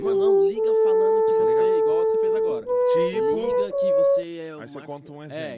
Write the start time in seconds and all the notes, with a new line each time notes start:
0.00 G4
0.53 A4
2.65 B4
3.13 A4
3.42 B4
3.70 C#5